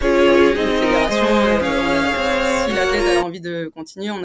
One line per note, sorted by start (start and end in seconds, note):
0.01 0.55 C#4
0.01 0.54 F4
0.01 0.81 G#4
0.01 0.55 C#5
0.54 1.09 C4
0.54 1.05 D#4
0.54 1.61 D#5
0.81 1.08 A#4
1.05 1.60 G#3
1.05 2.67 G#4
1.05 1.62 C5
1.60 2.14 C#4
1.60 3.23 C#5
1.60 2.69 F5
2.15 2.69 C4
2.69 3.23 A#3
2.69 2.97 F#4
2.69 2.97 F#5
2.97 3.23 F4
2.97 3.23 A#5